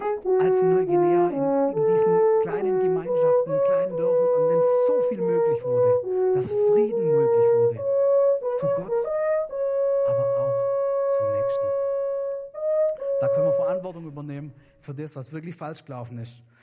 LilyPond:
\new Staff \with { instrumentName = "horn" } { \time 4/4 \tempo 4 = 139 gis'8 fis'4. f'4 cis'4 | a'4.~ a'16 gis'16 fis'4 b'4 | cis''4 b'2. | ais'4 b'4 fis'4 gis'4 |
ais'2 cis''4. b'8 | cis''8 ais'8 dis''4 cis''2~ | cis''1~ | cis''4 dis''4 cis''2 | }